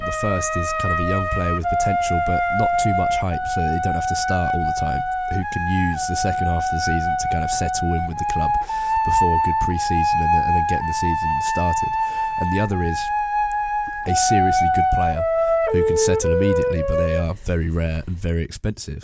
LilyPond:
\new Staff \with { instrumentName = "flute" } { \time 4/4 \tempo 4 = 111 dis''2. f''4~ | f''2 fis''2~ | fis''2 gis''4 fis''4~ | fis''2. gis''4 |
a''2 gis''2 | a''2.~ a''8 gis''8~ | gis''2 fis''2 | e''4 a'4 b'4 cis''4 | }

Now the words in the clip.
The first is kind of a young player with potential, but not too much hype, so they don't have to start all the time. Who can use the second half of the season to kind of settle in with the club before a good pre-season and, and then getting the season started. And the other is a seriously good player who can settle immediately, but they are very rare and very expensive.